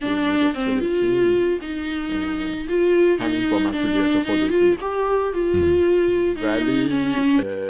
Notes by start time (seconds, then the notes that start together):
0.01 D4
0.54 C4
0.80 F4
1.61 D#4
2.68 F4
3.18 D#4
3.72 D4
4.25 D#4
4.49 F4
4.81 G4
5.33 F4
6.36 D#4
6.90 C#4